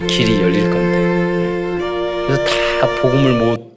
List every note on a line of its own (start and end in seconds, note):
0.00 1.76 F3
0.00 3.56 F4
0.00 1.79 A4
0.00 1.79 C5
1.79 3.56 A#3
1.79 3.56 A#4
1.79 3.56 D5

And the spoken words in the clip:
길이 열릴 건데 예. 그래서 다 복음을 못